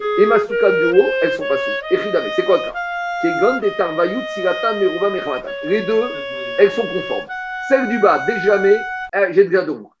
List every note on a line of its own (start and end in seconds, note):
0.00 0.45 G#4
0.48 0.93 A#4
0.93 1.38 C5
1.39 1.82 C#5
1.82 2.73 D#5
2.73 3.61 F5
3.61 5.43 D#5
5.45 7.27 C#5
7.27 9.09 F#5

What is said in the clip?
et Masuka du haut, elles sont pas sous. Echidame, c'est quoi le cas? Les deux, elles sont conformes. Celle du bas, déjà mais, euh, j'ai déjà d'ombre.